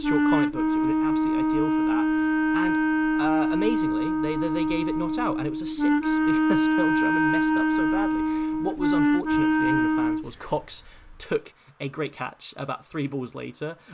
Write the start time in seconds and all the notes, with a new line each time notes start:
0.00 D4
0.50 D#4
5.76 D4
6.00 D#4
8.76 D4
9.22 D#4